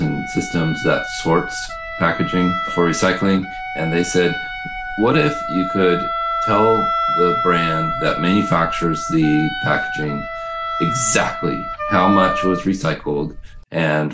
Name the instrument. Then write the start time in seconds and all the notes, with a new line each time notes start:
oboe
0.00 F#5
1.68 E5
3.42 F#5
5.10 E5
9.21 F#5
10.07 E5
11.78 D5